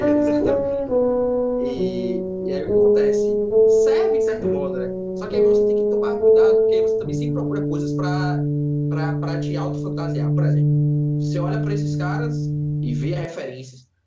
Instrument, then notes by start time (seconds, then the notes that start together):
tuba
0.00 D4
0.46 C#4
0.88 B3
1.76 F#3
2.68 G#3
3.50 A3
4.42 F#3
5.31 G#3
6.19 A3
7.04 D3